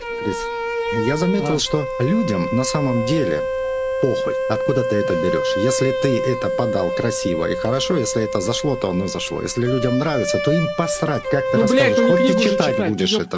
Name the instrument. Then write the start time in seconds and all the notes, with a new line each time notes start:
violin
0.00 A#4
1.64 C5
9.64 D5
11.24 C5